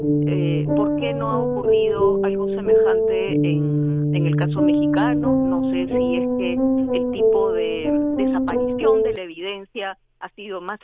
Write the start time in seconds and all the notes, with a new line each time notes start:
0.00 D3
0.68 D4
0.99 C#4
1.30 B3
1.63 A3
1.97 G3
2.64 A3
3.28 D3
4.56 D4
5.23 C4
5.90 B3
6.56 C4
6.87 B3
7.17 A3
7.84 D4
8.16 C4
8.50 B3
8.81 A3